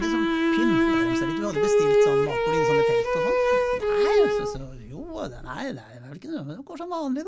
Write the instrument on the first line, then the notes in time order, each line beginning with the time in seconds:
violin
0.00 E4
1.54 G#4
2.29 A#4
3.04 B4
3.79 G#4